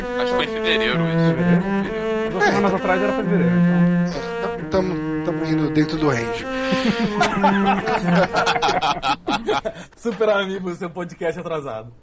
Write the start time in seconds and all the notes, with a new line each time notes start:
0.00 B3
0.45 A3
0.93 E3
1.38 F3
1.60 G3
1.87 A3
2.31 A#3
2.78 C4
3.23 F3
4.12 A#3
4.61 D#3
5.95 A#3
6.42 C4
6.87 A#3
7.07 G#3
7.33 G3
7.81 A3
8.01 F3
8.24 A#3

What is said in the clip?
Acho que foi em fevereiro isso. Fevereiro? Fevereiro. Duas é, semanas então... atrás era fevereiro, então. É, então, tamo, Estamos indo dentro do range. Super amigo, seu podcast atrasado.